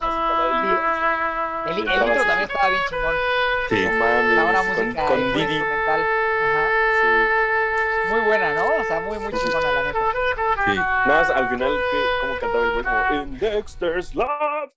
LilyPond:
\new Staff \with { instrumentName = "oboe" } { \time 4/4 \tempo 4 = 145 e'1~ | e'8 fis'8 gis'4 cis''4 b'4~ | b'4 a'2. | b'4 a'2.~ |
a'1~ | a'2~ a'8 b'4. | a'8 b'8 a'8 g'8 fis'2 | b'2 ais'4 fis'4 | }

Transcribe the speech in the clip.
Así jalaba el Sí. libro y se. El, Y el intro así. también estaba bien chingón. Sí, No mames. Estaba una con, música con Didi. instrumental. Ajá. Sí. Muy buena, ¿no? O sea, muy, muy chingona, la neta. sí. Nada más al final, ¿qué, ¿cómo cantaba el güey? Como, In Dexter's Love.